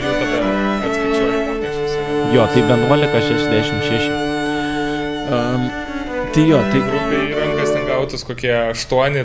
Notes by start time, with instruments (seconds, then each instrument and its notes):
0.00 cello B3, viola D4, violin D5 F#5
0.23 cello A3, violin C#5
0.40 cello G3, violin B4 E5
0.81 cello A3, viola C#4, violin A4
1.59 cello D3, viola D4, violin F#5
5.69 cello D4
5.88 cello C#4
6.07 cello B3, violin B4
6.28 cello A3
6.47 cello G3, violin E5
6.88 cello A3, viola C#4, violin A4
7.10 violin G4
7.28 cello D3, viola A3, violin F#4 D5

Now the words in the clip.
jų tada atskaičiuoji mokesčius, ne? Jo, tai 11,66. Um, Tai jo, tai... tai grubiai rankas ten gautus kokie 8,